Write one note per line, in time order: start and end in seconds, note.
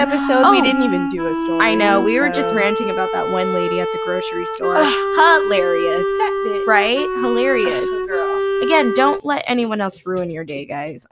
0.00 1.15 C#4
1.15 2.31 E4
2.31 4.60 A4
4.60 6.91 G4
6.93 8.08 F#4
8.09 9.20 G4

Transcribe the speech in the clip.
Um, episode we Oh. didn't even do a story. I know we were just ranting about that one lady at the grocery store. Ugh. Hilarious, That bit. right? Hilarious. Ugh, girl. Again, don't let anyone else ruin your day, guys.